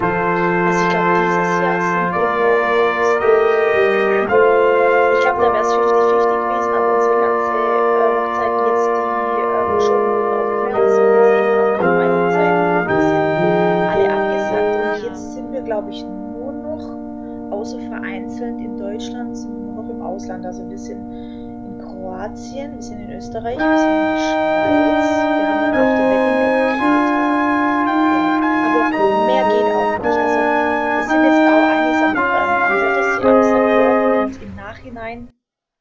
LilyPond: <<
  \new Staff \with { instrumentName = "trumpet" } { \time 4/4 \tempo 4 = 56 c''2 d''4 dis''4 | f''4 d''2.~ | d''2 dis''4 f''4 | g''2 f''2~ |
f''1~ | f''2 g''2 | gis''2 g''8 gis''8 ais''4 | gis''4 g''4 f''4 dis''4 | }
  \new Staff \with { instrumentName = "horn" } { \time 4/4 a'2 ais'2 | c''4 ais'2.~ | ais'2. gis'4 | g'8 gis'8 ais'2.~ |
ais'1~ | ais'1 | c''4 ais'2.~ | ais'2. c''4 | }
  \new Staff \with { instrumentName = "trombone" } { \time 4/4 f'2. g'4 | f'1~ | f'2 ais4 c'8 d'8 | dis'2 d'2~ |
d'1~ | d'2 dis'2~ | dis'4 f'2 dis'4 | d'4 dis'4 f'8 g'8 gis'4 | }
  \new Staff \with { instrumentName = "tuba" } { \time 4/4 f2 ais4 a8 g8 | a4 ais2.~ | ais4 gis4 g4 f4 | dis8 f8 g8 gis8 ais2~ |
ais1~ | ais2 dis'4 d'4 | c'4 d'4 dis'4 g8 gis8 | ais4 dis'4 cis'4 c'4 | }
>>